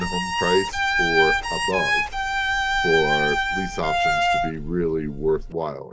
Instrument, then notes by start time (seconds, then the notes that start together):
violin
0.00 A#5
0.72 G5
1.43 A#5
1.72 G#5
2.12 G5
3.82 F5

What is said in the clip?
home price or above for lease options to be really worthwhile,